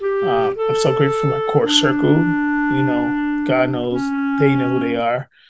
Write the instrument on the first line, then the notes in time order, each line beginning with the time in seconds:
clarinet
0.00 G4
0.55 A4
1.63 D4
3.91 C#4